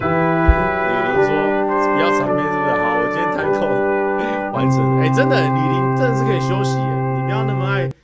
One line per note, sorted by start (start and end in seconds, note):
0.00 0.55 E3
0.00 1.13 E4
0.00 2.26 G4
0.00 1.67 B4
0.55 1.12 F#3
1.14 2.25 G3
1.14 4.54 D4
1.68 2.25 C5
2.25 3.38 F#3
2.25 3.37 A4
2.25 3.41 D5
3.37 4.55 G3
3.37 7.89 G4
3.37 4.54 B4
4.54 7.91 C3
4.54 7.91 E4
4.54 7.91 C5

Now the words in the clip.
李玲说不要长篇是不是？好，我今天 time code。完成了，哎、真的，李玲真的是可以休息，哎，你不要那么爱